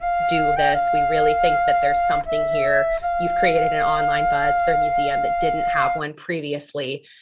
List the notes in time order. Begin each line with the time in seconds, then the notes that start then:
0.00 F5
0.56 G5
0.73 F5
2.25 E5
3.01 F5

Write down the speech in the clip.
do this. We really think that there's something here. You've created an online buzz for a museum that didn't have one previously.